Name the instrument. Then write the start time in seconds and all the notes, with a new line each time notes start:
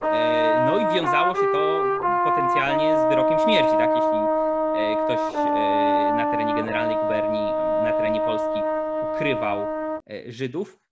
trombone
0.02 D#4
1.03 F4
1.33 G4
2.02 F4
2.67 D#4
5.33 D4
6.67 D#4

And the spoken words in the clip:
No i wiązało się to potencjalnie z wyrokiem śmierci, tak? Jeśli E, ktoś e, na terenie Generalnej Guberni, na terenie Polski ukrywał e, Żydów.